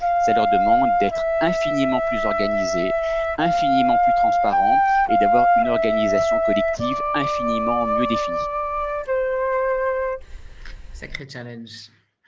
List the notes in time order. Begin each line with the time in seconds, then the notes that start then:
0.00 F5
1.10 E5
3.38 F5
4.51 G5
5.07 F5
5.63 E5
6.78 D5
9.07 C5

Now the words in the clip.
Ça leur demande d'être infiniment plus organisés, infiniment plus transparents et d'avoir une organisation collective infiniment mieux définie. Sacré challenge.